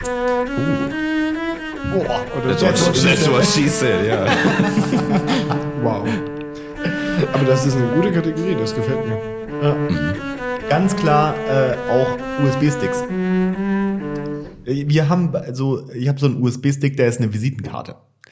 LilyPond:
\new Staff \with { instrumentName = "cello" } { \time 4/4 \tempo 4 = 133 b4 cis'4 dis'4 e'8 dis'8 | cis'8 b8 ais4 b8 a8 gis4 | a4 d2.~ | d2. d'4 |
c'4 b4 a2~ | a4 d4 d'8 cis'8 b8 a8 | gis4 a4 b4 c'4 | b4 fis4 g4 d4 | }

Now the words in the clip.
uh, Boah, Oder that's what, so. that's what she said, ja. Wow. Aber das ist eine gute Kategorie, das gefällt mir. Ganz klar äh, auch USB-Sticks. Wir haben so, ich habe so einen USB-Stick, der ist eine Visitenkarte.